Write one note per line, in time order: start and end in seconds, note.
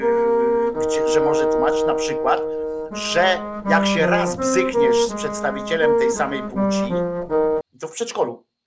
0.00 0.72 A#3
0.73 2.90 D#3
2.90 3.62 G#3
3.63 3.99 G3
3.99 4.35 F3
4.36 4.72 C4
4.72 5.07 A#3
5.07 5.79 G#3
5.79 6.13 A#3
6.13 6.50 G#3
6.55 6.88 G3
6.88 7.24 F3
7.28 7.61 D#3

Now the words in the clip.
gdzie, że może tłumaczyć na przykład, że jak się raz bzykniesz z przedstawicielem tej samej płci, to w przedszkolu,